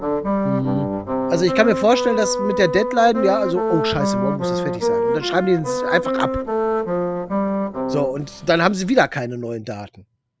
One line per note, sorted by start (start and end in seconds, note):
0.00 0.21 D3
0.24 0.62 G3
0.62 1.04 G2
1.05 1.46 C3
1.46 1.86 C4
1.86 3.11 B3
3.12 3.54 C4
3.54 3.96 A3
3.97 4.38 G3
4.38 4.79 F3
4.79 5.19 A#3
5.19 5.61 F4
5.63 6.03 B3
6.03 6.45 C4
6.46 6.85 A3
6.85 7.26 F3
7.29 7.70 G3
7.73 8.14 C3